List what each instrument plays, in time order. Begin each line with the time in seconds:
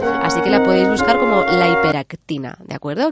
0.00 tuba A#3, trombone C#4, horn A#4, trumpet F#5
0.46 tuba C4, trombone D#4
0.97 tuba C#4, trombone F4, horn G#4, trumpet F5
1.45 trombone F#4, horn A#4